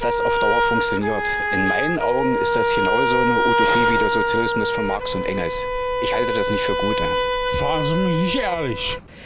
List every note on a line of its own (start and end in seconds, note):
0.00 1.00 A#4
1.01 1.98 G#4
1.98 4.99 A#4
4.99 8.99 B4